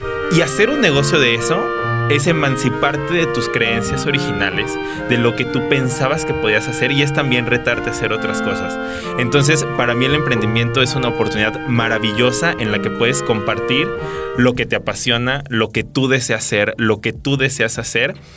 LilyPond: <<
  \new Staff \with { instrumentName = "oboe" } { \time 4/4 \tempo 4 = 133 dis''2. d''4~ | d''4 dis''4 ais'8 c''8 d''4 | dis''4 f''4 g''4 f''4~ | f''4 g''2.~ |
g''4 f''2. | d''8 dis''8 d''2. | g''2 c''2 | dis''2 d''4 dis''4 | }
  \new Staff \with { instrumentName = "clarinet" } { \time 4/4 ais'4 c''2 ais'4~ | ais'4 g'8 gis'4 a'8 ais'4~ | ais'4 gis'4 g'4 c''4 | ais'1~ |
ais'2 c''2 | a'4 ais'2.~ | ais'2 gis'2 | ais'4 b'4 ais'2 | }
  \new Staff \with { instrumentName = "clarinet" } { \time 4/4 g'2 f'2~ | f'4 dis'2 f'4 | ais8 c'8 d'4 dis'2 | d'4 dis'2.~ |
dis'4 f'4 c'2 | f'1 | dis'1~ | dis'4 f'2 g'4 | }
  \new Staff \with { instrumentName = "double bass" } { \time 4/4 dis'8 d'8 c'8 ais8 a4 ais4 | ais,4 c'4 dis'4 ais8 gis8 | g4 f4 dis4 gis4 | ais4 dis2. |
dis'4 d'4 a2 | f4 ais2 ais,4 | dis2 gis2 | g4 gis4 ais4 dis4 | }
>>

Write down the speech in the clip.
y hacer un negocio de eso es emanciparte de tus creencias originales, de lo que tú pensabas que podías hacer y es también retarte a hacer otras cosas. Entonces, para mí el emprendimiento es una oportunidad maravillosa en la que puedes compartir lo que te apasiona, lo que tú deseas hacer, lo que tú deseas hacer